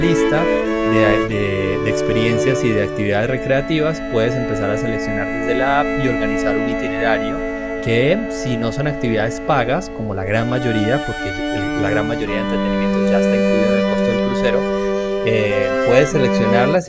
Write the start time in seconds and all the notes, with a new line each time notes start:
0.00 A3 C#4 E4 A4
0.32 D4 B4
0.63 E4 A4 C#5
1.28 D3 F#4 D5
3.23 A3 C#4 E5
10.31 D4 F#5
11.63 D3
12.26 G3 B4 D5
12.90 G4
15.47 C4 C5 E5
16.09 G3 B4 D5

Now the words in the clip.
lista de, de, de, experiencias y de actividades recreativas, puedes empezar a seleccionar desde la app y organizar un itinerario que si no son actividades pagas, como la gran mayoría, porque la gran mayoría de entretenimiento ya está incluido en el costo del crucero, eh, puedes seleccionarlas